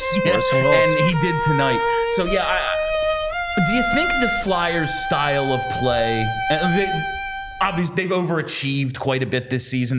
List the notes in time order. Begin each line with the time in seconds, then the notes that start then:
0.00 C5
1.12 A#4
2.25 D#5
3.32 F5
4.46 G5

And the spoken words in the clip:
Score us some goals. And he did tonight. So yeah, I, do you think the Flyers' style of play? And they, obviously, they've overachieved quite a bit this season.